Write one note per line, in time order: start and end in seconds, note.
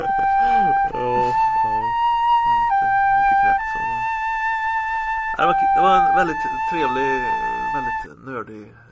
0.00 0.90 G5
0.91 1.80 A5
1.81 2.70 A#5
2.70 3.57 G5
3.57 5.36 A5
5.37 6.24 G5
6.24 8.04 A5